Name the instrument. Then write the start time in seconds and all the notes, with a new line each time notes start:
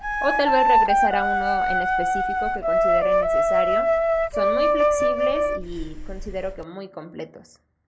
flute
0.00 G#5
0.44 A5
0.88 G5
1.09 F#5
2.61 E5
3.00 D5
3.22 E5
4.32 D5